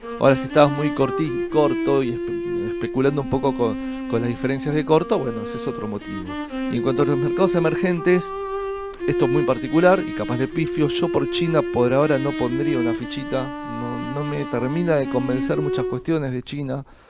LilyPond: \new Staff \with { instrumentName = "viola" } { \time 4/4 \tempo 4 = 120 ais8 c'8 d'4 g'8 f'8 e'4 | f'2 c'2~ | c'2 ais2 | dis'8 d'8 c'8 f'2~ f'8 |
g'2 f'4 dis'4~ | dis'4 f'2. | dis'4 e'4 d'2~ | d'2 cis'4 fis'4 | }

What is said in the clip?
Ahora, si estabas muy corto y especulando un poco con, las diferencias de corto, bueno, ese es otro motivo. Y en cuanto a los mercados emergentes, esto es muy particular y capaz de pifio. Yo por China por ahora no pondría una fichita. No, no me termina de convencer muchas cuestiones de China